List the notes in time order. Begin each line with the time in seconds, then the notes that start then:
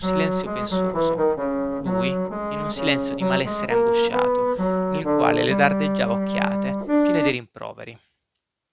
0.01 F#3
0.45 G#3
0.70 F#3
0.93 E3
1.16 D#3
1.36 C#3
1.84 F#3
2.29 G#3
2.75 C#3
3.19 F#3
3.44 G#3
3.68 A#3
4.10 B3
4.57 F#3
5.03 D3
5.48 G3
6.86 D4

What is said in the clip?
silenzio pensoso, lui in un silenzio di malessere angosciato, nel quale le dardeggiava occhiate piene di rimproveri.